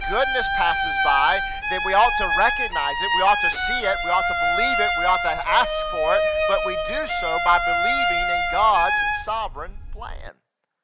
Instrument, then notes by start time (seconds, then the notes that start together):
violin
0.00 G5
1.61 G#5
2.71 A#5
3.26 G#5
3.55 F#5
3.82 F5
5.45 D#5
7.08 F5
8.73 G#5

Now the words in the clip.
goodness passes by, then we ought to recognize it, we ought to see it, we ought to believe it, we ought to ask for it, but we do so by believing in God's sovereign plan.